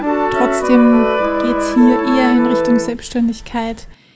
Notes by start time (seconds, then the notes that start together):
0.00 D4 F#4 A4 A5
0.31 C#4 E5
0.59 B3 B4 D5
0.91 A3
1.18 G#3 E4
1.76 A3 A4 C#5
2.33 E3 B4